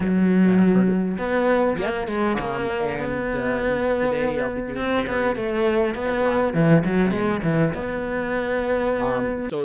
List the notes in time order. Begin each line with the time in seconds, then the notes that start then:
0.00 F#3
1.17 B3
1.77 A#3
2.07 G#3
2.40 A#3
2.98 B3
4.76 C4
5.07 B3
5.36 A3
5.95 B3
6.53 E3
6.85 F#3
7.11 G#3
7.43 E3
7.73 B3